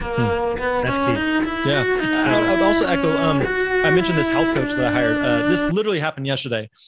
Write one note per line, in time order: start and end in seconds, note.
0.01 0.58 A#3
0.58 0.86 B3
0.86 1.15 C#4
1.15 1.43 D#4
1.44 1.72 E4
1.72 1.99 F#4
1.99 2.26 D#4
2.26 2.83 E4
2.83 3.41 C#4
3.44 3.99 F#4
3.99 4.56 E4
4.58 5.71 D4